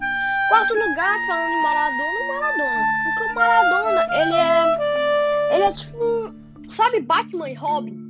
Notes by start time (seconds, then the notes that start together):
0.00 G5
0.74 G#5
1.00 A#5
2.40 A5
3.36 F5
3.83 E5
4.08 F5
4.19 G5
4.30 E5
4.78 D5